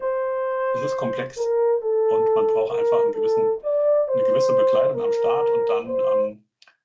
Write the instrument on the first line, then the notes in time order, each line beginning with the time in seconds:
horn
0.00 C5
1.36 A#4
1.81 A4
2.69 A#4
3.13 A4
3.63 D5
4.08 C5
4.93 A#4
5.85 C5